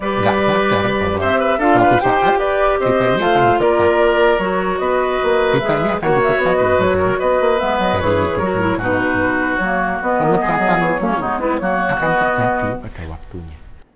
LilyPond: <<
  \new Staff \with { instrumentName = "flute" } { \time 4/4 \tempo 4 = 150 d''2. e''4 | f''4 g''4 d''4 dis''4 | f''4 d''2 cis''4 | dis''2 e''4 fis''8 e''8 |
dis''4 cis''4 dis''4 e''8 dis''8 | cis''2 b'2 | cis''4 dis''2 cis''4~ | cis''8 b'8 cis''4 dis''2 | }
  \new Staff \with { instrumentName = "oboe" } { \time 4/4 b'2. c''8 b'8 | a'8 b'8 c''4 b'4 c''4~ | c''4 ais'2. | b'2. cis''4~ |
cis''8 b'4 ais'8 b'2~ | b'4 ais'4 fis'2~ | fis'2 gis'4. cis'8 | dis'8 b8 fis'2. | }
  \new Staff \with { instrumentName = "clarinet" } { \time 4/4 g'1 | f'4 g'2. | f'2. fis'4~ | fis'2 gis'4 fis'4~ |
fis'2. b4 | gis'4 fis'8 e'8 dis'2 | ais4 b2~ b8 ais8 | b8 e'8 ais4 b2 | }
  \new Staff \with { instrumentName = "bassoon" } { \time 4/4 g2. c'4 | d'4 dis'8 f'8 g'4 c'4 | a4 ais2 fis4 | b4 ais4 gis4 ais4 |
b4 fis4 b8 ais8 gis8 fis8 | e4 fis4 b,2 | fis4 b8 ais8 gis8 fis8 e8 fis8 | gis4 fis4 b2 | }
>>